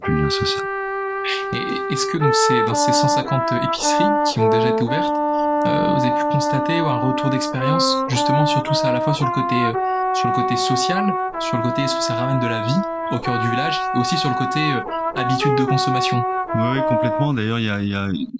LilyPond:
\new Staff \with { instrumentName = "trombone" } { \time 4/4 \tempo 4 = 111 g'1 | a'4 d'4 e'4 d'4 | a4 d'2.~ | d'2 c'4 d'4 |
dis'4 f'4 fis'2~ | fis'4 e'2.~ | e'8 fis'2. e'8 | fis'8 gis'8 fis'4. e'8 dis'4 | }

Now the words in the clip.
plus de lien social. Et est-ce que donc c'est dans ces 150 épiceries qui ont déjà été ouvertes, euh, vous avez pu constater ou un retour d'expérience justement sur tout ça, à la fois sur le côté euh, sur le côté social, sur le côté est-ce que ça ramène de la vie au cœur du village, et aussi sur le côté euh, habitude de consommation? Oui, complètement. D'ailleurs, il y a,